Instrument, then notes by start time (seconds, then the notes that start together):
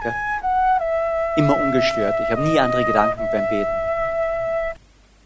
flute
0.00 G#5
0.41 F#5
0.78 E5
2.35 D#5
3.16 E5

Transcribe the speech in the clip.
Gell? Immer ungestört. Ich habe nie andere Gedanken beim Beten.